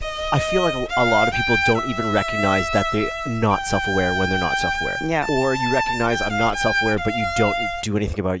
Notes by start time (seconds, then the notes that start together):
0.01 D#5
0.89 F5
1.32 G5
1.75 E5
3.50 G5
5.21 A5
6.09 G5
6.30 F5
6.53 G5
6.97 F5